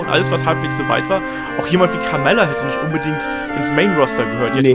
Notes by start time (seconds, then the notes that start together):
0.00 C3 D#4 G4 C5
1.16 C4
1.45 A#3 D4
1.72 A3 C4 F4 F5
2.31 A#3 D5
2.62 C4
2.87 D4 A#4 G5
3.19 C4
3.47 D4 A4 F5
4.03 A3 C#4 E5
4.36 G4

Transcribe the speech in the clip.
und alles, was halbwegs so weit war. Auch jemand wie Carmella hätte nicht unbedingt ins Main Roster gehört. Die hätte Nee.